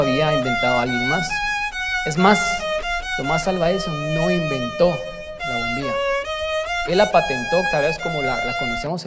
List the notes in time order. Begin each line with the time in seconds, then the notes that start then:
0.01 D#5
0.43 F5
0.86 F#5
1.29 G#5
1.71 F#5
2.16 F5
2.59 D#5
2.82 F5
3.02 F#5
3.23 F5
3.45 D#5
5.39 F5
5.81 C#5
6.24 D#5
6.66 F5
6.92 F#5
7.12 G#5
7.98 F5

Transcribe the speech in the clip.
había inventado alguien más. Es más, Tomás Alva Edison no inventó la bombilla. Él la patentó, tal vez como la, conocemos